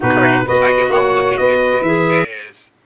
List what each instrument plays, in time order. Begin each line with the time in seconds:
0.00 tuba B2, clarinet D#4, saxophone F#4, trumpet B4
0.44 tuba B3, clarinet F#4, saxophone B4, trumpet D#5
0.89 tuba A#3, saxophone C#5, trumpet F#5
1.37 tuba B3, saxophone B4, trumpet D#5
1.81 tuba E3, clarinet G#4, trumpet E5